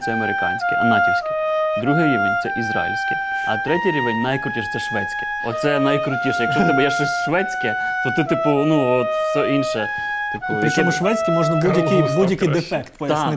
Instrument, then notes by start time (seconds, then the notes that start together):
clarinet
0.00 G5
0.60 F5
1.21 D#5
1.83 F5
2.44 G5
3.66 A#5
4.30 G#5
5.50 D#5
6.08 F5
7.35 F#5
8.26 E5
8.54 D#5
9.76 G#5
10.41 F#5
11.01 E5
11.65 D#5